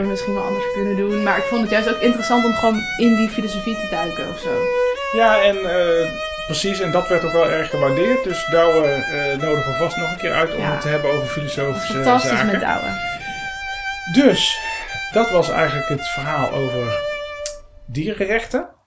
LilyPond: \new Staff \with { instrumentName = "violin" } { \time 4/4 \tempo 4 = 109 b'2 cis''4 dis''4 | e''4 fis''8 e''8 dis''2 | b'4 cis''4 dis''2 | e''2 c''4 e''4 |
g''4 e''4 f''8 e''8 d''4~ | d''4 e''2 f''4 | g''2 a''4 g''8 f''8 | e''4 f''8 e''8 d''2 | }